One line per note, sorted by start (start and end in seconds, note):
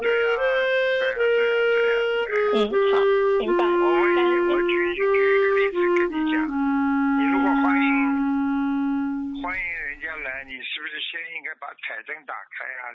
0.00 0.37 A#4
0.37 1.13 C5
1.16 2.28 A#4
2.28 2.66 G#4
2.70 3.44 G4
3.44 4.96 F4
4.96 5.72 G4
5.72 6.09 F4
6.09 6.46 D#4
6.46 9.50 C#4